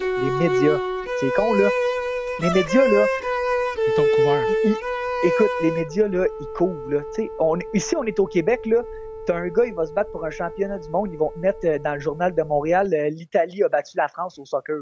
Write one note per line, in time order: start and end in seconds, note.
0.00 1.06 F#4
1.06 2.40 B4
2.41 2.53 E5
2.53 2.66 D5
2.67 3.21 C5
3.22 3.75 B4
3.76 4.81 A4
4.81 5.88 B4
5.88 12.84 A4